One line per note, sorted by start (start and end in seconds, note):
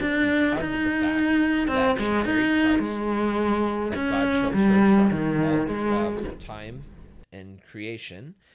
0.00 0.57 D4
0.60 1.67 D#4
1.67 1.96 C4
1.98 2.25 G#3
2.25 2.79 D#4
2.79 3.92 G#3
3.95 4.51 C#4
4.53 5.10 G3
5.10 5.67 D#3
5.67 6.23 G#3